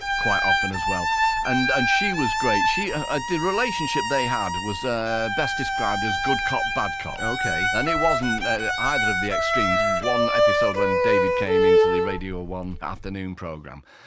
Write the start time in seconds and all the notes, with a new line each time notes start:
0.00 G5
0.73 A5
1.44 G5
2.14 A5
2.87 A#5
5.06 G5
7.17 F#5
7.86 E5
8.22 F#5
8.40 G5
8.58 F#5
9.30 E5
10.02 D5
10.75 B4
11.46 A4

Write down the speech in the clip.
quite often as well. And and she was great. She uh, uh, the relationship they had was uh, best described as good cop, bad cop. Okay. And it wasn't uh, either of the extremes. One episode when David came into the Radio 1 afternoon programme,